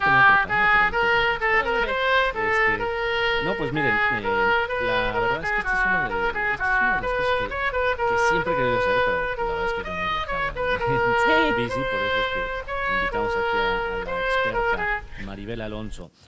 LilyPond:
\new Staff \with { instrumentName = "oboe" } { \time 4/4 \tempo 4 = 128 g'4 gis'4 ais'4 a'8 ais'8 | c''4 a'4 ais'2 | gis'4 ais'4 b'4 ais'8 gis'8 | fis'4 ais'8 gis'8 fis'4 b'4 |
cis''8 b'8 ais'4 b'2 | ais'4 dis''4 cis''8 b'8 ais'4~ | ais'4 c''2 cis''4 | ais'2 c''4 ais'8 gis'8 | }